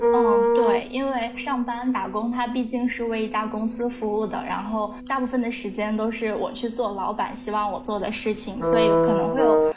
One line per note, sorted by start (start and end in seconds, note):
0.00 0.78 A#3
0.78 8.57 B3
8.59 9.35 E3
9.35 9.72 D#3